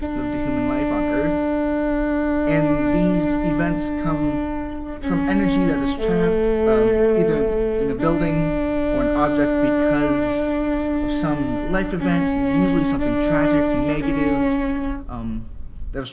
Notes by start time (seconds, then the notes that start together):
0.00 D4
5.00 C#4
5.98 A3
7.98 D4
11.99 C#4
12.99 D4
14.01 C#4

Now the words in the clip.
lived a human life on earth, and these events come from energy that is trapped um, either in, in a building or an object because of some life event, usually something tragic, negative, um, that was